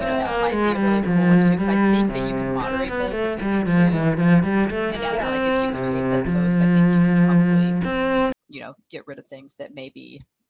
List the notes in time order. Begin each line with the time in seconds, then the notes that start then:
0.00 C4
0.26 A#3
0.51 G#3
0.76 G3
1.06 F3
1.57 G3
2.08 C3
2.62 C4
2.88 B3
3.11 A3
3.41 G3
3.66 F3
3.92 E3
4.17 F3
4.43 G3
4.70 A3
4.94 A#3
5.22 C4
5.72 C3
6.25 F3
7.84 C4